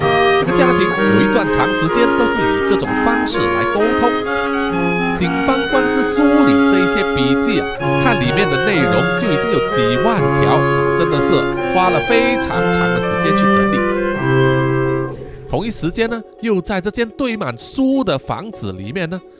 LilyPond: <<
  \new Staff \with { instrumentName = "oboe" } { \time 4/4 \tempo 4 = 127 dis''4 cis''2 c''4 | ais'2 gis'4 cis''4 | dis''4 f''8 fis''8 gis''4 fis''4~ | fis''4 f''2. |
fis''8 gis''4 fis''4 f''4 dis''8~ | dis''4. cis''2 f''8~ | f''8 g''2 f''4 d''8~ | d''4. c''2~ c''8 | }
  \new Staff \with { instrumentName = "clarinet" } { \time 4/4 g'4 gis'4 ais'4 gis'4~ | gis'4 g'4 dis'4 ais'4 | gis'2. ais'4 | gis'1~ |
gis'8 cis''4. c''8 cis''4. | ais'8 c''4 gis'2~ gis'8~ | gis'8 cis''4 c''2~ c''8~ | c''4 b'4 g'2 | }
  \new Staff \with { instrumentName = "clarinet" } { \time 4/4 ais4 f'4 dis'2 | f'4 dis'8 cis'8 c'4 f'4 | dis'4 cis'4. c'8 cis'4 | dis'4 cis'2.~ |
cis'8 f'4 fis'4 gis'4 ais'8~ | ais'8 gis'8 fis'8 f'2~ f'8~ | f'4. e'4 a'4. | g'4 f'4 e'2 | }
  \new Staff \with { instrumentName = "double bass" } { \time 4/4 dis4 f4 g4 gis4 | cis'4 dis'4 gis4 ais4 | c'4 cis'4 f4 ais4 | c'4 cis'2.~ |
cis'8 cis4 dis4 f4 fis8~ | fis8 gis4 cis2 cis'8~ | cis'8 c'8 ais8 c'4 f4. | g2 c2 | }
>>